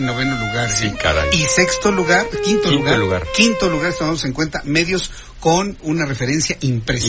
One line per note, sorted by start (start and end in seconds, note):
0.00 0.92 F5
0.94 1.14 D#5
1.14 1.37 C#5
1.38 1.84 C5
1.85 2.31 A#4
2.31 2.75 G#4
2.75 3.21 A#4
3.24 4.17 C5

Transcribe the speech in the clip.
noveno lugar. Sí, ¿eh? caray. Y sexto lugar, quinto, Quinto lugar, lugar. Quinto lugar, tomamos en cuenta medios con una referencia impresa.